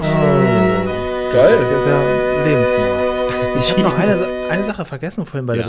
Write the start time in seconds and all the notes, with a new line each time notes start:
0.00 F#3 F#4 A#4 E5
0.85 B3 B4 D#5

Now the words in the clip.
Oh. Geil. Das ist ja lebensnah. Ich habe noch eine, eine Sache vergessen vorhin bei der Ja.